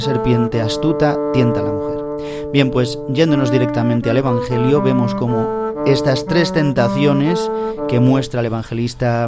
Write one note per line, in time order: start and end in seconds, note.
0.00 0.50 A3
0.50 3.24 D3
3.24 3.99 D4
4.00 4.22 C#4
4.22 4.47 B3
4.49 4.73 A3
4.73 5.22 G3
5.25 5.73 A3
5.73 6.23 D3
6.26 6.74 F#3
6.74 7.23 G3
7.23 7.73 A3
7.75 8.25 D3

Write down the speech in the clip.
serpiente astuta tienta a la mujer. Bien, pues yéndonos directamente al Evangelio, vemos como estas tres tentaciones que muestra el evangelista